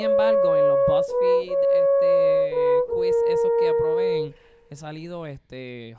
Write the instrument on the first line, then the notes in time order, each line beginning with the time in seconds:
horn
0.00 C#5
1.08 B4
1.47 C#5
2.51 B4
2.88 A#4